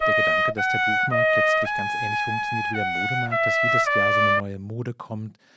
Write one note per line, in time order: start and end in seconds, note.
0.00 0.54 D#5
0.56 1.10 F#5
1.10 1.64 D#5
1.64 2.73 G#5
2.73 3.29 F#5
3.30 3.85 E5
3.85 4.40 D5